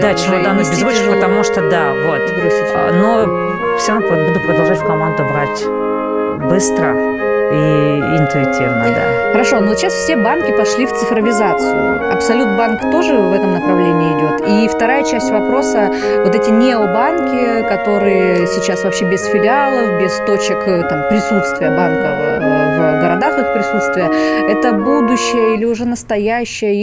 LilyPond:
<<
  \new Staff \with { instrumentName = "trumpet" } { \time 4/4 \tempo 4 = 75 f''2 dis''2 | cis''4 dis''4 c''4 gis'4 | dis''2 f''2 | dis''2 f''4 fis''4 |
gis''2 fis''2~ | fis''4 f''2 dis''4~ | dis''2 f''4 fis''4 | gis''8 fis''8 f''4 dis''4 cis''4 | }
  \new Staff \with { instrumentName = "horn" } { \time 4/4 cis''2. c''4~ | c''8 ais'16 gis'16 ais'8 g'8 gis'4 dis'4 | gis'4 c''4 cis''2~ | cis''4 c''8 ais'8 gis'4 ais'4 |
gis'4 ais'2 gis'4 | c''4 cis''2. | c''2 cis''2 | dis''4 cis''4 ais'2 | }
  \new Staff \with { instrumentName = "trombone" } { \time 4/4 gis'4 ais'2 gis'4~ | gis'8 f'8 dis'2 c'4 | dis'4 gis'2 ais'4~ | ais'4 gis'8 fis'8 f'8 dis'8 cis'4 |
dis'4 f'4 dis'2 | gis'2 ais'2 | gis'2. ais'4 | gis'2 fis'4 f'4 | }
  \new Staff \with { instrumentName = "tuba" } { \time 4/4 cis'8 c'8 ais8 gis8 g4 gis4 | f8 ais8 g8 dis8 gis2 | c'4 gis4 cis'8 c'8 ais8 gis8 | fis4 gis4 cis'8 c'8 ais4 |
c'4 d'4 dis'4 c'4 | gis4 cis'8 c'8 ais8 gis8 fis4 | gis2 cis'4 c'8 ais8 | c'4 cis'4 dis'4 ais4 | }
>>